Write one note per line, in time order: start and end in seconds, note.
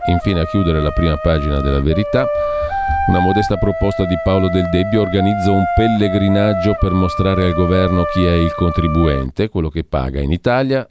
0.00 0.20 F5
0.20 1.85 D#5
1.88 2.68 D5
2.68 3.50 G5
3.53 5.16 E5
5.16 5.98 F5
6.00 6.77 E5
6.77 9.23 D5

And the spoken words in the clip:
Infine a chiudere la prima pagina della verità una modesta proposta di Paolo Del Debbio organizza un pellegrinaggio per mostrare al governo chi è il contribuente, quello che paga in Italia.